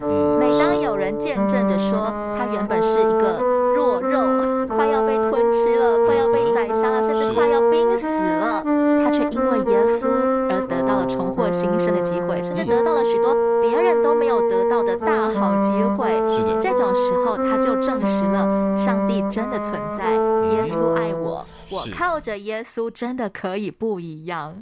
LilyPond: \new Staff \with { instrumentName = "bassoon" } { \time 4/4 \tempo 4 = 90 d2 g4 gis4 | a4 b4 c'4 a4 | ais2 a4 ais4 | dis'4 d'4 c'8 ais8 c'4 |
c4 f2 ais4~ | ais2~ ais8 a8 g4 | a4 b4 c'4 g4~ | g4 gis4 a4 e4 | }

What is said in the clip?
嗯，每当有人见证着说他原本是一个弱肉，快要被吞吃了，快要被宰杀了，甚至快要濒死了，他却因为耶稣而得到了重获新生的机会，甚至得到了许多别人都没有得到的大好机会。是的，这种时候他就证实了上帝真的存在，耶稣爱我，嗯、我靠着耶稣真的可以不一样。